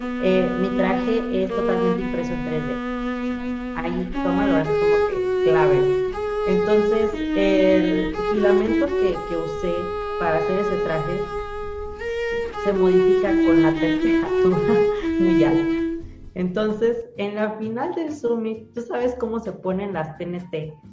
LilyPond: \new Staff \with { instrumentName = "viola" } { \time 4/4 \tempo 4 = 120 b2. ais4 | b1~ | b16 cis'4 gis'4 fis'4.~ fis'16~ | fis'16 gis'2 dis'4.~ dis'16~ |
dis'16 gis'8 fis'8 e'8 fis'8 gis'4.~ gis'16~ | gis'1 | ais'4 gis'8 fis'4 e'4 dis'8 | e'8 fis'8 gis'4 e'2 | }